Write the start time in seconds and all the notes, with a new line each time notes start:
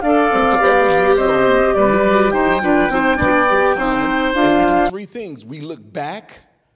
0.00 D4 A4 D5 F5
0.31 C4
0.59 B3 G4
1.16 C4 C5 D#5
1.74 G3 B4 D5
2.31 D#4 C5 G5
2.60 D4 F4 B4
2.89 C4 D#4 C5
3.16 B3 D4 D5
3.49 G4
3.77 C4 D#4 C5
4.34 D4 F4 F5